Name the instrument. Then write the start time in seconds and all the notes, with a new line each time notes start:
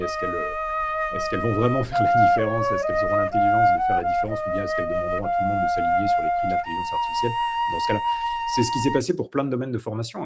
flute
0.00 D#5
1.91 F5
2.37 C#5
2.82 D#5
3.31 F5
3.77 F#5
4.02 F5
4.27 D#5
5.22 F5
6.63 A#5